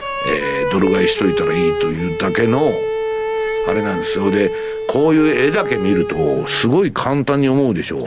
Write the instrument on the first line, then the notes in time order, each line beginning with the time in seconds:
violin
0.00 C#5
0.39 B4
0.80 A4
1.15 G#4
1.97 A4
5.15 G#4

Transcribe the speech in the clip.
えー、ドル買いしといたらいいというだけの、あれなんですよ。で、こういう絵だけ見ると、すごい簡単に思うでしょう。